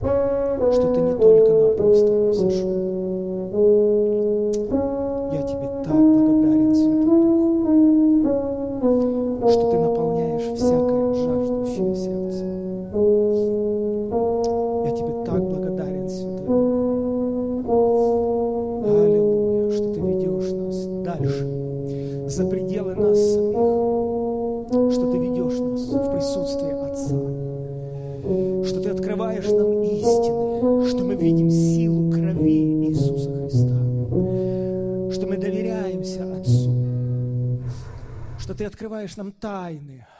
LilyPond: \new Staff \with { instrumentName = "tuba" } { \time 4/4 \tempo 4 = 51 cis'8 b8 a8 gis8 fis4 gis4 | cis'4 dis'4 e'8 dis'8 cis'8 b8 | ais4 b4 fis4 gis4 | ais4 fis4 b4 ais4 |
gis4 fis4 cis4 fis8 gis8 | ais4 b4 cis'4 cis4 | fis4 gis8 ais8 b8 e4 dis8 | cis8 b,8 fis2 b,4 | }